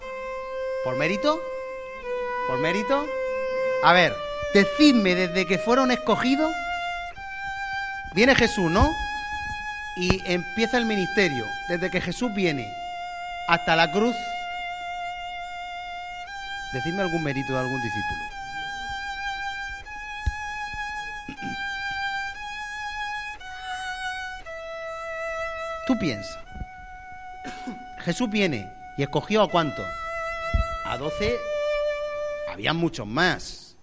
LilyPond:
\new Staff \with { instrumentName = "violin" } { \time 4/4 \tempo 4 = 59 c''2 b'4 c''4 | d''4 dis''4 f''4 g''4 | gis''2 g''2 | f''1 |
g''4 gis''4 g''4. gis''8~ | gis''4 g''4 gis''4 fis''4 | e''2 fis''2~ | fis''4 e''4. d''4. | }